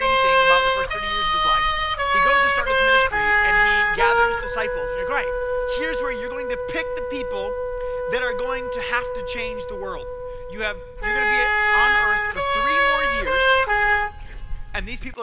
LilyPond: \new Staff \with { instrumentName = "oboe" } { \time 4/4 \tempo 4 = 136 c''2 dis''2~ | dis''8 cis''4. c''4 gis'4~ | gis'4 ais'4 b'2~ | b'1~ |
b'1~ | b'1~ | b'4 gis'2. | cis''2 c''4 gis'4 | }